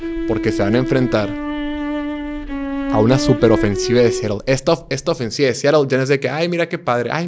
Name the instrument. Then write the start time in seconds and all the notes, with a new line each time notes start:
viola
0.00 E4
1.21 D4
2.48 C#4
3.08 D4
3.39 E4
3.70 F#4